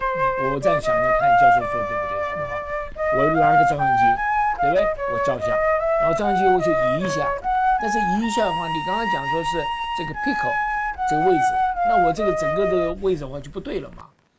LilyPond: \new Staff \with { instrumentName = "flute" } { \time 4/4 \tempo 4 = 148 c''4. d''8 dis''4 f''4 | d''2.~ d''16 dis''8.~ | dis''16 f''4 g''4 gis''4 f''8 dis''16~ | dis''16 cis''4 dis''4 e''4 fis''8.~ |
fis''16 dis''4 cis''4 fis''4 gis''8.~ | gis''16 ais''2.~ ais''8.~ | ais''4 gis''2 fis''4~ | fis''4 f''4 dis''2 | }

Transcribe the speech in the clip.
嗯，我这样想一下，看教授说对不对，好不好？我拿一个照相机，对不对？我照相。然后照相机我就移一下，但是移一下的话，你刚刚讲说是这个 pickle 这个位置，那我这个整个的位置的话就不对了嘛？